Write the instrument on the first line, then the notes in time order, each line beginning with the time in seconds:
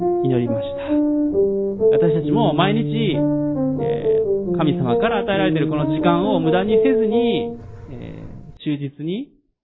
tuba
0.00 F4
0.45 C#4
0.87 D4
1.32 G3
1.78 A3
2.21 D3
3.13 D4
3.55 C4
3.78 A#3
4.02 A3
4.24 G3
4.45 F3
4.87 A#3
5.33 D#3
5.78 D#4
6.00 D4
6.22 C4
6.43 A#3
6.68 A3
7.10 A#3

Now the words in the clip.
祈りました。私たちも毎日、えー、神様から与えられているこの時間を無駄にせずに、えー、忠実に